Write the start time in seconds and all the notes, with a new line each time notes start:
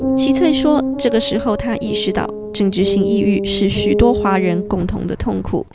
0.00 C4
0.92 C#4
1.85 G#3
2.80 G3
3.73 G#3